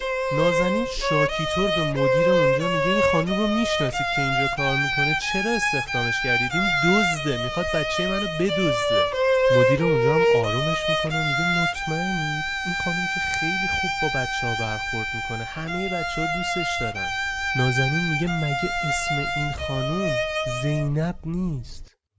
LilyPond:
\new Staff \with { instrumentName = "violin" } { \time 4/4 \tempo 4 = 92 c''4. cis''8 dis''4 c''4 | cis''4 dis''4 f''4 g''4 | gis''4 g''4 f''4 dis''4~ | dis''4 d''4 c''4 ais'4 |
dis''4 f''4 g''2~ | g''1 | f''2 g''2 | f''2 dis''2 | }